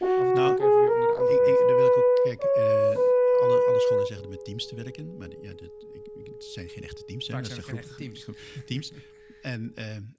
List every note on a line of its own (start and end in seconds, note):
0.01 0.59 F#4
0.59 0.87 G#4
0.87 1.16 A#4
1.17 2.35 B4
2.39 2.95 C#5
2.95 4.12 B4
4.12 9.99 G#4